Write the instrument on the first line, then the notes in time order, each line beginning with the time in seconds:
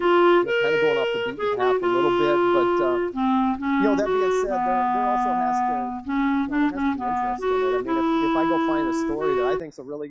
clarinet
0.00 F4
0.45 A#4
1.37 G#4
1.57 F#4
1.80 F4
3.12 C4
3.58 C#4
4.02 F#4
4.47 B3
6.04 C#4
6.48 D4
6.73 C#4
6.96 B3
7.38 F#4
7.84 E4
9.17 F#4